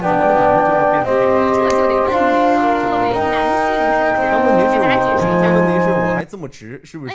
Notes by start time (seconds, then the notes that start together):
0.00 B3 D4 D5 G5
1.02 C4 G4 C5 D#5
2.07 D4 F4 F5
2.61 A#4
3.11 D#4 G5
4.15 C4 C5
5.18 F3 G#5